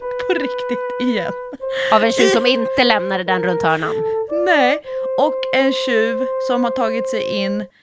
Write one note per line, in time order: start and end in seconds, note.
0.00 1.57 B4
1.60 3.26 C5
3.26 3.78 A#4
3.80 4.28 A4
4.28 4.80 D5
4.84 7.70 C5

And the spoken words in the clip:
på riktigt igen. Av en tjuv som inte lämnade den runt hörnan. Nej, och en tjuv som har tagit sig in